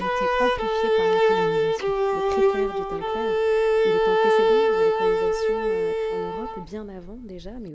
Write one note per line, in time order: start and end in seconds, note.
0.00 0.58 B4
0.58 1.79 A4
1.80 3.00 G4
3.00 6.64 A4